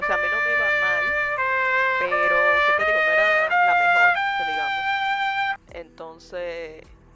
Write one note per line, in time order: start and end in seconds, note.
0.01 1.37 D5
1.37 2.07 C5
2.10 2.78 D5
2.78 3.48 D#5
3.49 4.15 F5
4.15 5.54 G5